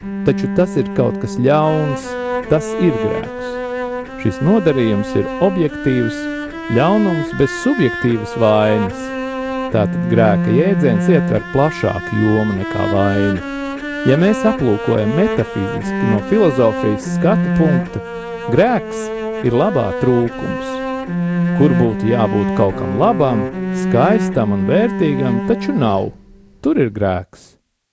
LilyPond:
\new Staff \with { instrumentName = "cello" } { \time 4/4 \tempo 4 = 74 g2 c'8 b8 a4 | b4 c'2 d'4 | e'4 f'4 ais4 c'4 | f2 f'4. e'8 |
d'8 cis'8 d'8 c'8 ais8 a8 ais8 g8 | c'4 f4 ais4 a4 | b4 c'4 f4 g4 | c4 fis4 g2 | }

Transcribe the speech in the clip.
Taču tas ir kaut kas ļauns, tas ir grēks. Šis nodarījums ir objektīvs, ļaunums bez subjektīvas vainas. Tātad grēka jēdziens ietver plašāku jomu nekā vaina. Ja mēs aplūkojam metafiziski no filozofijas skatu punkta, grēks ir labā trūkums kur būtu jābūt kaut kam labam, skaistam un vērtīgam, taču nav. Tur ir grēks.